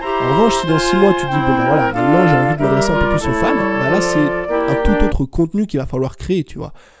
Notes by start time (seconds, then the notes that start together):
0.00 E4 G4 C5 A#5
0.64 F4 G#5
1.27 C4 E4 G5
1.64 A#4
1.92 D4 F4 A4 F5
2.56 G3 G4 A#4 E5
2.89 F4 D5
3.19 A3 E4 A4 C#5
3.54 G3
3.86 F3 F4 D5
4.47 A#3 E4 G4
4.82 D4